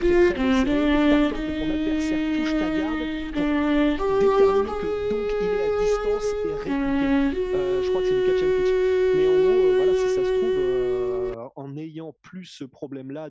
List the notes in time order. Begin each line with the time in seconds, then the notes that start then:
0.01 F4
0.35 C4
0.65 D4
1.33 D#4
3.33 D4
3.98 G4
4.67 G#4
6.66 C#4
7.32 F#4